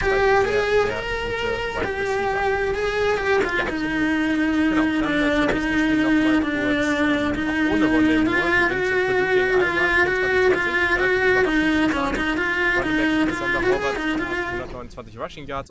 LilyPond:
\new Staff \with { instrumentName = "cello" } { \time 4/4 \tempo 4 = 131 g'4 gis'4 ais'2 | g'2 gis'4 g'8 f'8 | dis'2. d'4 | dis'2 d'2 |
dis'2 f'4 fis'4~ | fis'4 f'4 fis'4 f'4 | fis'4 dis'4 cis'8 dis'8 f'4 | dis'4 f'8. fis'16 gis'8 dis'8 f'4 | }